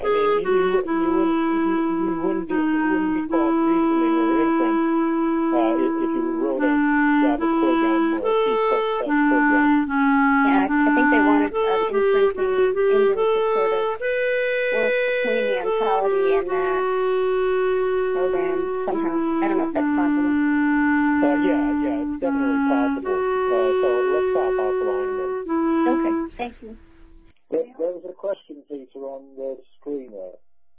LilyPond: \new Staff \with { instrumentName = "clarinet" } { \time 4/4 \tempo 4 = 73 gis'8 fis'8 e'2 dis'4 | e'1 | d'4 e'4 a'4 d'4 | cis'4 d'4 a'8 g'8 fis'8 g'8 |
a'4 b'2 a'8 g'8 | fis'2. e'4 | d'2. cis'4 | fis'2. e'4 | }